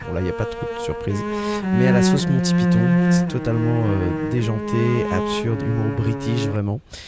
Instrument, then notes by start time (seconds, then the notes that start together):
cello
0.01 A#3
1.09 G#3
1.63 F#3
2.21 F3
3.27 D#3
4.39 G#3
5.45 C#3